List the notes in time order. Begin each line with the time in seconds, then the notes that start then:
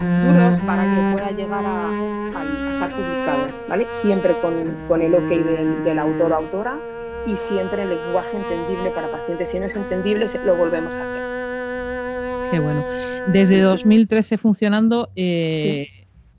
0.00 F3
0.59 G3
1.20 G#3
2.32 C#4
2.90 C4
3.49 A#3
4.66 D#3
6.39 A#3
9.75 B3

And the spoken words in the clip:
duros para que pueda llegar a, a, a estar publicado, ¿vale? Siempre con, con el ok del, del, autor o autora y siempre en lenguaje entendible para pacientes. Si no es entendible, lo volvemos a hacer. Qué bueno. Desde sí. 2013 funcionando, eh,